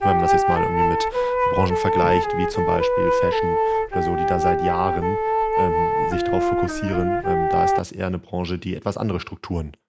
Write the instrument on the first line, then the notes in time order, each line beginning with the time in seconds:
flute
0.00 G4
0.55 A4
1.12 B4
1.68 A4
2.22 G#4
2.54 A4
2.78 B4
3.31 A4
3.91 G4
5.01 A4
6.11 F4
6.67 D#4
6.93 F4
7.23 G4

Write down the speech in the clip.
Wenn man das jetzt mal irgendwie mit Branchen vergleicht, wie zum Beispiel Fashion oder so, die da seit Jahren ähm, sich darauf fokussieren. Ähm, da ist das eher eine Branche, die etwas andere Strukturen